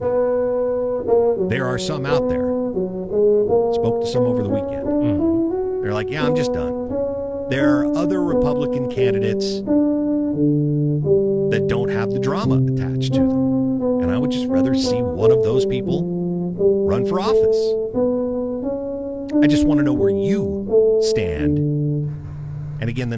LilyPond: \new Staff \with { instrumentName = "tuba" } { \time 4/4 \tempo 4 = 87 b4. ais8 fis4 b4 | fis8 gis8 ais4 b8 cis'8 d'8 e'8 | fis'4 b4 cis'4 d'4 | b4 g4 d'4 d4 |
g2 c4 c'4 | b4 c'8 b8 a8 g8 f4 | g4 a4 b4 cis'4 | d'4 g4 a4 d4 | }